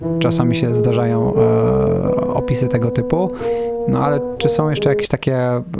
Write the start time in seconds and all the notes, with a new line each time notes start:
0.00 E3
0.68 G#3
1.32 A3
2.03 B3
3.40 A#3
4.03 B3
4.40 A#3
4.75 G#3